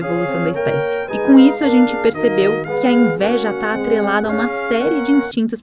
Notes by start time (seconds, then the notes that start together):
0.00 C#4 G#4 C#5 F5
0.26 C4
0.54 A#3 A#4 G5
1.05 G#3 D#4 B4 G#5
1.37 F5
1.59 A#3 D4 A#4
1.86 G#4
2.12 D#3 A#3 F#4 D#5
2.64 G#3 B3 G#4 F5
3.19 A#3 C#4 F#4 F#5
3.71 G#3 C4 G#4
4.26 C#4 F5
4.80 A#3 A#4 F#5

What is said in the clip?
evolução da espécie. E com isso a gente percebeu que a inveja está atrelada a uma série de instintos